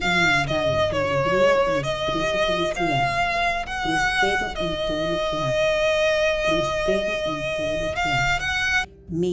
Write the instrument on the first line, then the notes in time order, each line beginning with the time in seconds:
violin
0.00 F5
0.47 D#5
0.92 C#5
1.83 D#5
2.75 F5
3.66 F#5
4.55 D#5
7.95 F5
8.39 F#5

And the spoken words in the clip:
inundado de alegría y expreso felicidad. Prospero en todo lo que hago. Prospero en todo lo que hago. Me